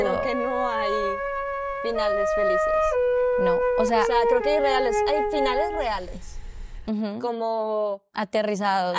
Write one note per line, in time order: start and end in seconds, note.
0.00 1.94 C#5
1.94 2.92 D#5
2.92 3.90 B4
3.92 4.39 A#4
4.39 5.87 G#4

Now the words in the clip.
creo que no hay finales felices. No, o sea, O sea, creo que hay reales, hay finales reales, como aterrizados.